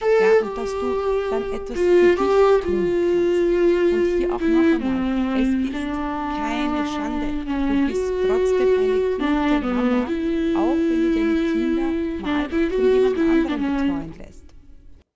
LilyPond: \new Staff \with { instrumentName = "viola" } { \time 4/4 \tempo 4 = 137 a'4 g'2. | f'4 g'4 f'2~ | f'2 e'4 c'4~ | c'4 d'2.~ |
d'4 cis'4 fis'2~ | fis'4 d'4 b4 e'4~ | e'1 | d'8 e'8 fis'4 e'8. d'16 cis'4 | }